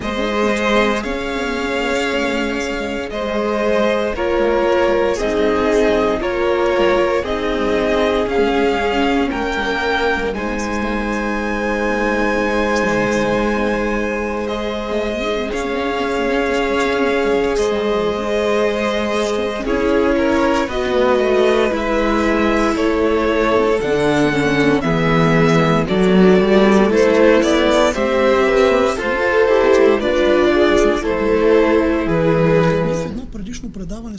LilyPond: <<
  \new Staff \with { instrumentName = "violin" } { \time 4/4 \tempo 4 = 58 dis''4 f''2 dis''4 | cis''4 dis''4 cis''4 dis''4 | f''4 g''4 gis''2~ | gis''2 dis''4 f''4~ |
f''4 dis''2 cis''4 | dis''4 e''4 cis''4 fis''4 | e''4 d''4 c''8 d''8 e''4 | c''4 d''4 c''4 b'4 | }
  \new Staff \with { instrumentName = "violin" } { \time 4/4 c''4 cis''2 c''4 | ais'4 gis'4 ais'4 gis'4~ | gis'4 ais'4 c''2~ | c''2. cis''4~ |
cis''4 c''2 gis'8 ais'8 | b'2 a'2 | gis'4 a'2 c''8 b'8 | a'4 b'8 gis'8 a'4 gis'4 | }
  \new Staff \with { instrumentName = "viola" } { \time 4/4 gis'1 | f'4 dis'4 f'4 dis'4 | cis'2 dis'2~ | dis'2 gis'2~ |
gis'2. e'4 | fis'4 e'2 d'8 cis'8 | b4 fis'4 e'4 g'4 | a'8 g'8 f'4 e'2 | }
  \new Staff \with { instrumentName = "cello" } { \time 4/4 gis4 cis'2 gis4 | ais4 c'4 ais4 c'4 | cis'4 ais4 gis2~ | gis2. cis'4~ |
cis'4 gis2 cis'4 | b8 a8 gis4 a4 d4 | e4 fis8 g8 a8 b8 c'4 | f'8 e'8 d'4 a4 e4 | }
>>